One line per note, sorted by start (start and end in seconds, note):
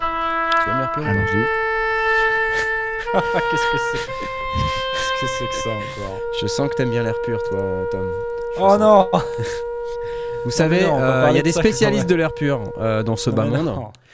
0.00 1.01 E4
1.03 3.05 A4
3.05 4.06 A#4
4.07 6.09 C5
6.09 13.72 A#4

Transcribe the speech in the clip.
Tu aimes l'air pur ou pas? Allons-y. Qu'est-ce que c'est? Qu'est-ce que c'est que ça encore? Je sens que t'aimes bien l'air pur, toi, Tom. Je Oh sens. non Vous savez, euh, il y a de des ça spécialistes de l'air pur euh, dans ce Non, bas monde.